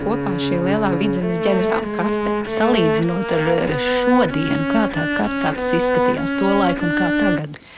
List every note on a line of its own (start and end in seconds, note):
0.00 1.22 C#3
1.22 1.83 A3
1.83 2.45 G#3
2.45 3.03 A3
3.03 3.64 A#3
3.70 4.29 B3
4.29 4.91 C#4
4.93 5.24 D4
5.24 5.54 C#4
5.55 6.15 B3
6.15 6.77 C#4
6.79 7.39 D4